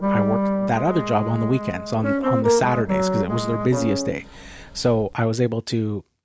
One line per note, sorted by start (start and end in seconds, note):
0.00 0.72 G3
0.72 1.99 G#3
2.02 2.22 C#4
2.22 2.43 C4
2.43 2.62 A#3
2.62 2.83 G#3
2.88 3.27 F#3
3.27 3.69 G#3
3.70 4.13 C#3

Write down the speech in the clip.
I worked that other job on the weekends, on on the Saturdays, because it was their busiest day. So I was able to,